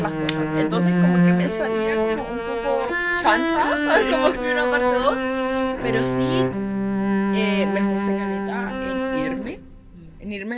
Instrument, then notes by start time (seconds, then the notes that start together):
cello
0.00 D#3
0.71 F3
1.47 A3
2.18 A#3
2.89 F4
3.24 E4
3.62 D4
3.98 C4
4.35 B3
5.03 C4
5.81 C3
6.51 G3
8.69 C4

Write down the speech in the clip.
las cosas. Entonces como que me salía como un poco chanta, Sí. como subir una parte 2. Pero sí eh, me esforcé caleta en irme, Mm. en irme